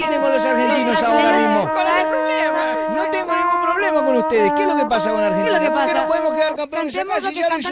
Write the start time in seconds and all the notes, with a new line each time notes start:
0.00 D#4
1.08 D4
1.63 D#4
3.28 F4
3.80 D#4
4.35 D4
4.94 D#4